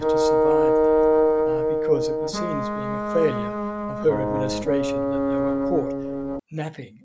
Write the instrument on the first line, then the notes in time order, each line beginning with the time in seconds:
bassoon
0.00 D#3
2.32 G#3
4.06 G#2
4.64 C#3